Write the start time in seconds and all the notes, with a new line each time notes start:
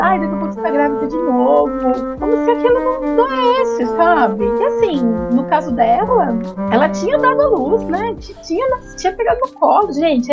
0.00 G3
0.55 A3
1.09 B3
1.63 C4
2.18 D4
2.72 D#4
2.99 D4
3.26 C4
3.55 A#3
3.81 A3
4.37 A#3
4.91 F3
6.00 F#3
6.55 G3
7.09 D3
7.62 G2